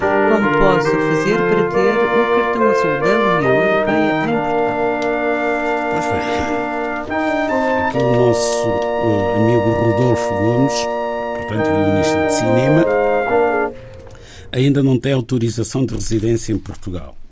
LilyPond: <<
  \new Staff \with { instrumentName = "trumpet" } { \time 4/4 \tempo 4 = 140 ais'2 c''2 | d''2 c''4 d''4 | dis''4 g''4 f''2~ | f''1~ |
f''8 g''4 a''4 ais''4.~ | ais''1~ | ais''2. g''4~ | g''2 f''2 | }
  \new Staff \with { instrumentName = "horn" } { \time 4/4 g'8 a'8 ais'2 a'4 | ais'2 c''4 ais'4~ | ais'1~ | ais'1~ |
ais'4. c''4 d''4.~ | d''1~ | d''2. ais'4~ | ais'4 c''2 ais'8 gis'8 | }
  \new Staff \with { instrumentName = "trombone" } { \time 4/4 d'4 f'4 g'4 f'4~ | f'1 | dis'2 d'2~ | d'1~ |
d'8 dis'2 f'4.~ | f'1~ | f'2. dis'4~ | dis'2. d'4 | }
  \new Staff \with { instrumentName = "tuba" } { \time 4/4 g4 d4 dis4 f4 | ais2 a4 ais4 | g4 dis4 ais2~ | ais1~ |
ais8 dis'8 d'8 c'4 ais4.~ | ais1~ | ais2. dis4 | dis'8 d'8 c'8 ais8 gis4 ais4 | }
>>